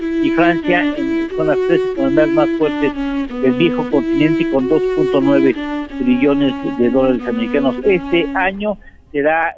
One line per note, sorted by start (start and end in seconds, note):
0.00 0.63 E4
0.63 0.95 D4
0.96 1.29 E4
1.30 1.95 F#4
1.95 2.60 E4
2.62 2.93 D4
2.93 3.26 C#4
3.29 3.91 B3
3.91 4.56 E4
4.59 5.21 F#4
5.21 5.53 E4
5.54 5.87 D4
5.90 7.19 C#4
7.19 7.82 B3
7.82 8.48 C#4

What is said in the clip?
y Francia son las tres economías más fuertes del viejo continente con 2.9 trillones de dólares americanos. Este año será